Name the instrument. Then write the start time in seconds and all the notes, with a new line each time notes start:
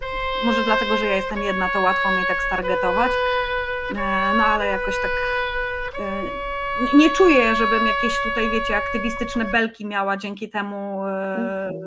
oboe
0.01 C5
1.35 C#5
2.62 B4
3.96 C#5
4.59 B4
5.93 C#5